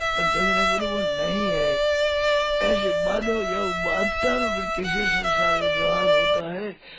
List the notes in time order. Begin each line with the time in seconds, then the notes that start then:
0.00 E5
0.79 D5
3.21 E5
4.84 F#5
5.23 E5
5.61 D5